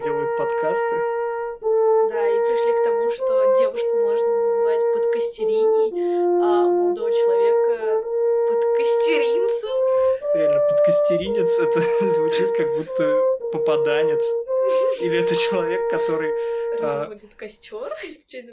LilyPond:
\new Staff \with { instrumentName = "horn" } { \time 4/4 \tempo 4 = 112 ais'2. a'4 | ais'2 c''4 ais'4~ | ais'2 a'4 f'4~ | f'4 ais'4. a'8 ais'4~ |
ais'2 c''4 d''4~ | d''4 ais'2. | c''4 ais'2 c''4 | ais'1 | }